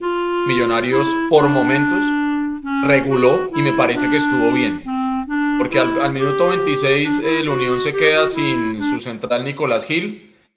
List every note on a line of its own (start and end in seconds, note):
0.00 0.88 F4
0.88 1.32 E4
1.34 2.62 D4
2.62 3.06 C#4
3.07 3.49 F#4
3.49 3.92 E4
3.92 4.80 D4
4.84 5.26 C4
5.26 5.69 D4
5.69 6.12 E4
6.17 7.01 G4
7.01 7.21 D4
7.21 7.43 E4
7.45 7.89 F#4
7.91 8.12 G4
8.12 8.32 F#4
8.32 8.75 E4
8.76 8.98 D4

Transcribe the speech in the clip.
Millonarios por momentos reguló y me parece que estuvo bien porque al, minuto 26 el Unión se queda sin su central Nicolás Gil